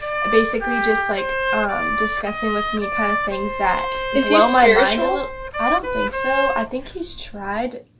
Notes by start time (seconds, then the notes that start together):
0.00 D5
0.60 G4
1.16 C5
1.67 D5
2.25 D#5
2.80 D5
3.30 C5
5.53 D5
5.83 B4
6.12 C5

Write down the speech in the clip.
Basically, just like um, discussing with me kind of things that Is he blow my mind a little. I don't think so. I think he's tried.